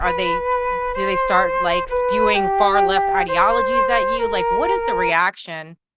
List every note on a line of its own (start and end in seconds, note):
0.02 0.93 B4
0.93 1.86 C5
1.89 2.33 B4
2.33 3.26 G4
3.27 4.18 C5
4.18 5.11 A#4